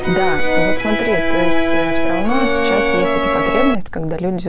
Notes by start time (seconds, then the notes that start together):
0.00 D#4 F#4 B4 F#5
0.38 B3 D#4
0.75 E4 G#5
2.24 A#3 C#4 C#5 F#5
3.04 E5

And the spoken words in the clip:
Да, ну вот смотри, то есть э, все равно сейчас есть эта потребность, когда люди